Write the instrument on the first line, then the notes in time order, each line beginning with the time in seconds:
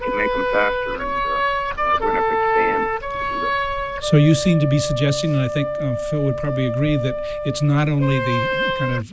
oboe
0.00 B4
0.98 C#5
1.76 D5
2.00 A4
3.01 C#5
4.01 D5
8.00 C5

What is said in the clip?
can make them faster, and uh, uh, we're going to have to expand to do that. So you seem to be suggesting, and I think uh, Phil would probably agree that it's not only the kind of